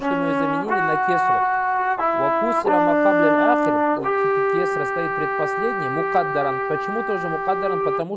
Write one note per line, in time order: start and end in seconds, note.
0.00 0.67 C#4
0.69 1.98 F#4
1.98 2.65 E4
2.67 4.00 D4
4.04 8.02 G4